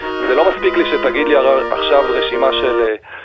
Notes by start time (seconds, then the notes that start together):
0.00 D#4 F#4 A#4 D#5
0.56 G#3 F4 B4
1.14 A#3 A#4 D5
1.71 D#3 G4 D#5
2.30 A#3 F4 D5